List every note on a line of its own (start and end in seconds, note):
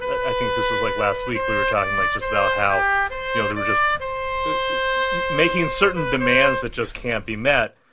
0.00 1.32 B4
1.34 1.76 C5
1.76 2.20 D5
2.20 2.65 C5
2.68 3.10 G4
3.10 3.54 C5
3.55 3.99 D5
3.99 5.95 C5
5.95 6.17 B4
6.19 6.63 C5